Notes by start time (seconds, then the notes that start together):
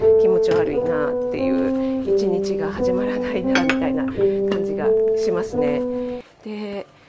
0.00 A3
0.71 B3
1.37 C4
2.05 G3
2.78 B3
3.43 C4
4.17 G3
4.81 A3
5.53 B3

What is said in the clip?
気持ち悪いなっていう一日が始まらないなみたいな感じがしますね。で